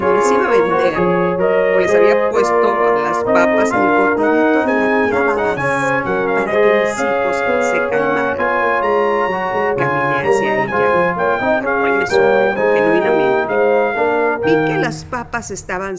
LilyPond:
<<
  \new Staff \with { instrumentName = "trumpet" } { \time 4/4 \tempo 4 = 129 cis''2. dis''4~ | dis''4 d''2 dis''4 | f''4 fis''4 gis''4 f''8 fis''8 | gis''4 fis''8 f''8 dis''4 f''4~ |
f''4 fis''4 gis''4 ais''4~ | ais''4 gis''4 ais''4 gis''4 | g''4 f''4 g''4 gis''4 | g''4 f''2 g''4 | }
  \new Staff \with { instrumentName = "horn" } { \time 4/4 gis'4 ais'8 c''8 cis''2 | c''4 ais'2~ ais'8 a'8 | ais'2 gis'2 | cis''8 c''8 ais'4 c''4 cis''4~ |
cis''1~ | cis''2. c''4 | cis''8 dis''8 gis'4 cis''4 c''4 | g'4 c''4 ais'2 | }
  \new Staff \with { instrumentName = "trombone" } { \time 4/4 f'4. fis'8 gis'4 ais'4 | gis'4 f'2 dis'4 | f'4 dis'2 cis'8 dis'8 | cis'2 gis'2~ |
gis'4 cis'4 f'2 | fis'4 f'4 ais8 dis'8 f'4~ | f'8 dis'8 cis'4 ais4 dis'4~ | dis'2 d'4 ais4 | }
  \new Staff \with { instrumentName = "tuba" } { \time 4/4 cis'8 c'8 ais4 f4 fis4 | gis4 ais2 c'4 | d'4 dis'4 c'4 cis'4 | cis4 fis4 gis4 cis'4 |
b4 ais4 b8 ais8 gis4 | fis8 gis8 cis4 g4 gis8 f8 | ais8 c'8 cis'4 g4 gis4 | ais4 gis4 ais4 dis4 | }
>>